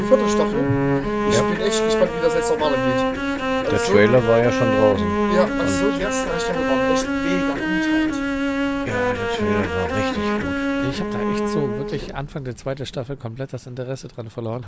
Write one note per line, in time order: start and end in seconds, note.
0.00 0.52 G#3
0.52 1.02 C#3
1.02 1.55 G#3
1.57 2.06 A3
2.06 2.58 A#3
2.62 3.14 C4
3.15 3.39 C#4
3.39 3.65 C4
3.65 3.91 A#3
3.92 4.18 G#3
4.18 4.43 A#3
4.43 4.95 C4
4.95 5.47 G#3
5.47 5.99 C#4
6.03 6.28 C4
6.28 6.54 A#3
6.54 7.04 C4
7.04 7.57 C#4
7.58 8.09 D#4
8.09 8.87 C#4
8.89 9.15 B3
9.15 9.37 A#3
9.37 9.64 G#3
9.65 9.89 A#3
9.89 10.15 C4
10.15 10.41 G#3
10.41 10.93 C#4
10.94 11.99 G#3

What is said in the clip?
die vierte Staffel. Ich Ja. bin echt gespannt, wie das jetzt noch weitergeht. Der Also, Trailer war ja schon draußen. Ja, also Und- so die ersten drei Staffeln waren echt mega gut halt. Ja, der Trailer war richtig gut. Ich habe da echt so wirklich Anfang der zweiten Staffel komplett das Interesse dran verloren,